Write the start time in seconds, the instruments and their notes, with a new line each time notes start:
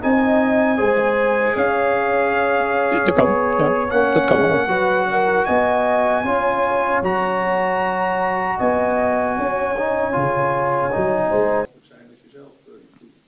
0.00 tuba C4, trombone D#4, horn D#5, trumpet G#5
0.76 tuba G#3, trombone G#4, horn C5
1.55 tuba C#4, horn C#5, trumpet F5
3.15 tuba B3, trumpet C#5
3.90 tuba A#3, trombone C#4, trumpet F#5
4.31 tuba G#3
4.50 tuba A#3
4.67 tuba F#3, trombone F#4, horn B4
5.10 horn A#4
5.45 tuba B3, horn D#5, trumpet G#5
6.24 tuba C#4, trombone F4, horn C#5
7.02 tuba F#3, trombone F#4, trumpet A#5
8.56 tuba B3, horn D#5, trumpet G#5
9.36 tuba C#4, horn C#5
9.77 trombone D#4
10.12 tuba C#3, trombone F4
10.91 tuba F#3, trombone D#4
11.29 tuba G#3, horn C5